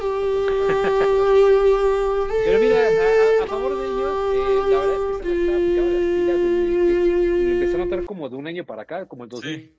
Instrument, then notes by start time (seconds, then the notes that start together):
viola
0.00 G4
2.29 A4
3.47 G4
5.23 F4